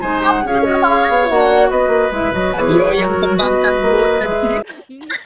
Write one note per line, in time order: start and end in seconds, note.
0.00 0.43 G#3
0.00 0.44 D#4
0.00 0.43 C5
0.00 0.21 G#5
0.26 0.47 F#5
0.43 1.06 C#4
0.43 0.62 G#4
0.43 1.69 C#5
0.43 0.63 F5
0.62 0.83 F#4
0.62 0.84 D#5
0.85 1.27 G#4
0.85 1.28 F5
1.08 1.29 B3
1.28 1.70 A#3
1.28 2.12 F#4
1.28 1.70 F#5
1.69 1.87 B3
1.69 2.95 B4
1.69 2.12 D#5
1.87 2.08 A#3
2.11 2.32 G#3
2.11 2.32 E4
2.11 2.33 E5
2.32 2.54 F#3
2.32 2.53 F#4
2.32 2.54 D#5
2.55 2.97 E3
2.55 2.96 G#4
2.55 3.39 C#5
2.96 3.37 F#3
2.96 4.21 F#4
2.96 3.37 A#4
3.37 3.79 B2
3.37 4.62 B4
3.37 4.23 D#5
3.81 4.22 A#3
4.21 4.62 G#3
4.21 4.62 G#4
4.21 4.62 E5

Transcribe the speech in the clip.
iya. Siapa yang butuh pertolongan tuh? Ada Yo yang pembangkang duo tadi.